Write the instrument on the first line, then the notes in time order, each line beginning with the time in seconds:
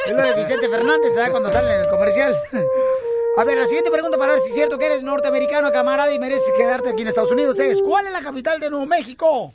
horn
0.00 D#5
0.50 A#4
1.24 C5
1.45 D5
2.52 C5
3.01 A#4
4.03 C5
4.49 A#4
4.76 C5
5.03 D5
6.29 C5
6.77 B4
6.89 A4
7.05 B4
7.51 G4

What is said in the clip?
Es lo de Vicente Fernández, ¿sabes? Cuando sale en el comercial. A ver, la siguiente pregunta para ver si es cierto que eres norteamericano, camarada, y mereces quedarte aquí en Estados Unidos es, ¿cuál es la capital de Nuevo México?